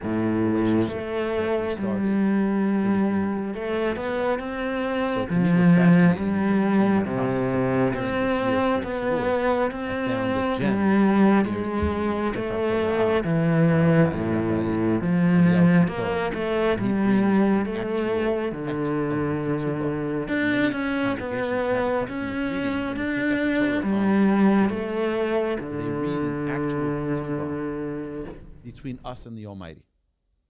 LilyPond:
\new Staff \with { instrumentName = "cello" } { \time 4/4 \tempo 4 = 68 a,4 a4 g2 | a8 b8 c'4 f4 g4 | c4 c'4 b4 c'4 | g4 gis4 a4 e4 |
a,4 f4 ais8 a8 g4 | a4 d2 d'8 cis'8 | b4 cis'4 d'4 g4 | a4 d2. | }